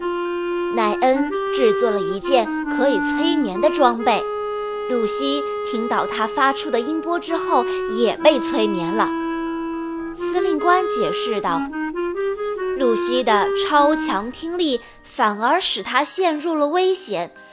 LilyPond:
\new Staff \with { instrumentName = "clarinet" } { \time 4/4 \tempo 4 = 136 f'2~ f'8 d'8 g'4~ | g'4 f'8 dis'8 d'2 | f'4 gis'2.~ | gis'1~ |
gis'8 fis'2 e'4.~ | e'2. f'8 g'8 | gis'2 cis'8 dis'8 f'8 g'8 | gis'8 fis'8 f'4 g'4 dis'4 | }